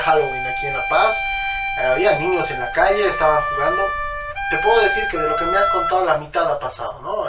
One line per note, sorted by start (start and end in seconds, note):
0.00 2.76 G5
2.79 4.35 D5
4.35 5.14 G5
5.14 5.92 E5